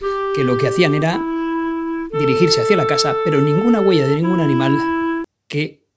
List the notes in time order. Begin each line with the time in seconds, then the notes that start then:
0.00 G4
1.09 E4
2.10 A4
4.21 E4